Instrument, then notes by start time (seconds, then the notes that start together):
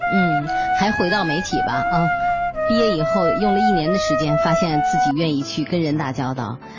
flute
0.00 F5
0.45 F#5
0.85 G#5
1.49 F#5
1.70 F5
2.54 D#5
2.97 E5
3.39 F#5
3.83 D#5
4.26 E5
4.69 F#5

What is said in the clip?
嗯，还回到媒体吧啊，毕业以后用了一年的时间，发现自己愿意去跟人打交道，